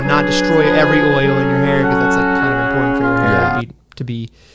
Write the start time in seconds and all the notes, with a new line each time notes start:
0.00 F#3 D4 G#4 B4
0.60 F3
1.21 F#3 C#4 A4
1.81 F#4
2.40 C#3 G#4
3.00 F4
3.31 B3